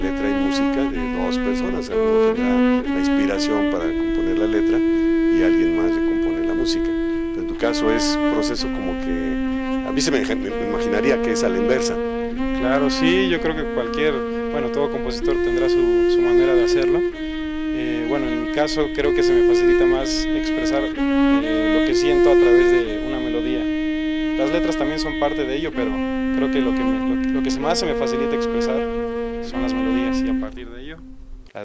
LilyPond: \new Staff \with { instrumentName = "viola" } { \time 4/4 \tempo 4 = 63 cis'4 b4 a8 b8 cis'8 d'8 | e'1 | d'4 c'2 ais4~ | ais4 c'4 ais2 |
f'2 dis'2 | f'4 dis'4 cis'8 dis'8 f'4 | dis'2. c'4~ | c'4 ais2 c'4 | }